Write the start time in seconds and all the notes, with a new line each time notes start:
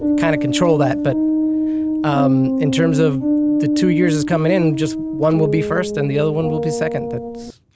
0.00 D4
1.07 D#4
2.13 C4
3.20 D4
4.27 D#4
5.32 G#3
6.42 A#3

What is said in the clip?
kind of control that. But um, in terms of the two years is coming in, just one will be first and the other one will be second. That's